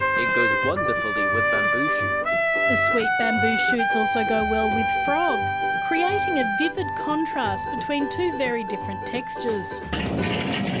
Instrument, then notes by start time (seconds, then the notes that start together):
trumpet
0.00 C5
0.76 D5
2.24 E5
3.00 F#5
3.77 G5
6.75 A5